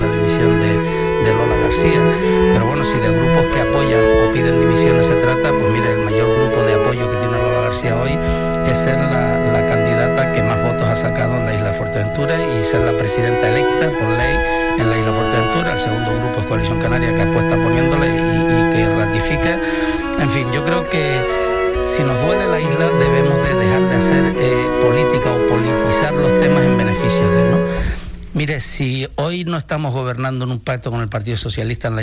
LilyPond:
<<
  \new Staff \with { instrumentName = "violin" } { \time 4/4 \tempo 4 = 69 b'1 | cis''4 b'2 cis''4 | dis''4 e''2.~ | e''2. fis''4 |
gis''4 fis''2 gis''4~ | gis''1 | fis''8 e''8 dis''4 cis''2 | b'4. cis''8 b'4 cis''4 | }
  \new Staff \with { instrumentName = "violin" } { \time 4/4 gis'4 a'4 gis'8 a'8 b'4~ | b'8 a'8 gis'4 b'4 a'8 gis'8 | fis'4 gis'2.~ | gis'2 b'2~ |
b'4 cis''4 b'2~ | b'2. cis''4~ | cis''4. b'4. ais'4 | fis'4 gis'8 ais'8 b'2 | }
  \new Staff \with { instrumentName = "viola" } { \time 4/4 e'4 fis'2 e'4~ | e'1 | b1~ | b2 gis'4 fis'4 |
e'2 dis'4 e'4~ | e'1 | fis'4. gis'16 a'16 gis'4 fis'8 e'8 | dis'4 e'4 dis'4 gis'4 | }
  \new Staff \with { instrumentName = "cello" } { \time 4/4 e4. dis8 e8 fis8 gis8 e8 | a4 e4 gis4 a4 | b4 e2.~ | e2 e'4 dis'4 |
e'4 a4 b4 e4~ | e2 e'8 dis'8 cis'8 b8 | ais4 b4 e4 fis4 | b,4 gis4 fis4 f4 | }
>>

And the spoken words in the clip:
la dimisión de, Lola García. Pero bueno, si de grupos que apoyan o piden dimisiones se trata, pues mire, el mayor grupo de apoyo que tiene Lola García hoy es ser la, candidata que más votos ha sacado en la isla Fuerteventura y ser la presidenta electa por ley en la isla Fuerteventura. El segundo grupo es Coalición Canaria que apuesta poniéndole y, y que ratifica en fin, yo creo que si nos duele la isla debemos de dejar de hacer eh, política o politizar los temas en beneficio de, ¿no? Mire, si hoy no estamos gobernando en un pacto con el Partido Socialista en la